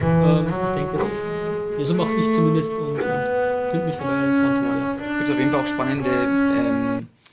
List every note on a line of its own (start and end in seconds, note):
0.00 0.50 E3
0.50 1.00 F#3
1.01 1.98 G#3
1.98 2.98 A3
3.01 3.99 B3
3.99 4.99 C#4
4.99 5.99 D4
5.99 6.99 C#4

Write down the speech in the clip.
ähm, ich denke, das, ja, so mache ich zumindest und, ja. und finde mich dabei ganz wohl, ja. ja. Gibt es auf jeden Fall auch spannende ähm,